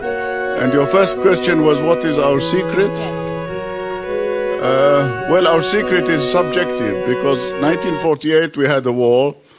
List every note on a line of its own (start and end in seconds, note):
0.00 1.15 A#3
0.00 2.31 F#4
0.00 1.17 C#5
0.00 0.58 F#5
0.59 1.15 E5
1.15 2.30 B3
1.15 3.47 B4
1.15 2.31 D#5
2.31 3.48 E3
2.31 3.45 G#4
2.31 4.61 C#5
3.45 4.06 F#3
3.45 8.07 F#4
3.45 4.03 A#4
4.03 4.61 G#3
4.03 4.60 B4
4.60 5.18 A#3
4.60 6.33 C#5
4.60 5.77 F#5
5.19 5.77 F#3
5.77 6.92 B3
5.77 6.91 D#5
6.35 7.50 B4
6.91 8.07 F#3
6.91 8.06 C#5
7.50 8.07 A#4